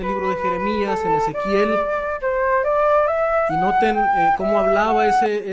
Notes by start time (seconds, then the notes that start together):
0.01 B4
0.87 A4
1.33 D5
2.21 C5
2.63 D5
3.07 E5
3.49 F#5
3.94 G5
4.40 E5
4.85 F#5